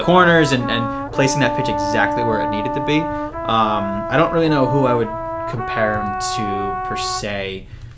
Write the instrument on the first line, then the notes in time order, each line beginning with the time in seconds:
trombone
0.00 E4
0.56 C#4
1.12 D4
3.32 E4
4.46 D4
5.01 E4
5.58 F#4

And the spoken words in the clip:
the corners and, and placing that pitch exactly where it needed to be. Um, I don't really know who I would compare him to per se.